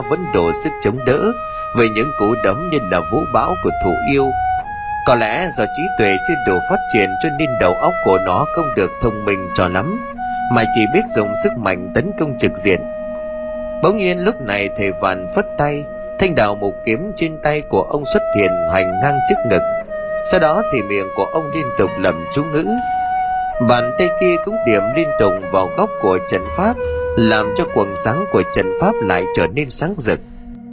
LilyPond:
\new Staff \with { instrumentName = "flute" } { \time 4/4 \tempo 4 = 65 gis'4 dis''2. | f''8 fis''8 gis''4 fis''2 | e''4 dis''8 cis''4. fis''4 | e''8 dis''2.~ dis''8~ |
dis''2.~ dis''8 e''8~ | e''8 fis''8 e''8 dis''4 cis''4.~ | cis''8 fis''4 dis''4 e''8 dis''8 cis''8~ | cis''4 b'4 cis''4 ais'4 | }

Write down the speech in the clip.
vẫn đổ sức chống đỡ với những cú đấm như là vũ bão của thủ yêu. Có lẽ do trí tuệ chưa đủ phát triển cho nên đầu óc của nó không được thông minh cho lắm mà chỉ biết dùng sức mạnh tấn công trực diện. Bỗng nhiên lúc này thầy vạn phất tay thanh đào mục kiếm trên tay của ông xuất hiện hành ngang trước ngực. Sau đó thì miệng của ông liên tục lầm chú ngữ. Bàn tay kia cũng điểm liên tục vào góc của trận pháp, làm cho quần sáng của trận pháp lại trở nên sáng rực